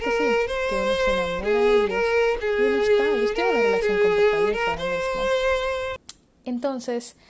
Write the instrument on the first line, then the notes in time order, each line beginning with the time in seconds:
violin
0.00 A#4
0.47 C5
1.43 G#4
1.89 A#4
2.40 G#4
3.34 A#4
3.81 G#4
4.53 A#4
4.77 C5